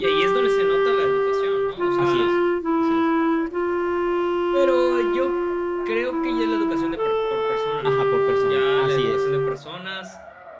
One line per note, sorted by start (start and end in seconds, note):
0.00 1.74 G4
1.77 2.61 F4
2.61 3.48 E4
3.51 6.08 F4
6.08 6.95 E4
6.95 7.82 A4
7.82 9.56 G4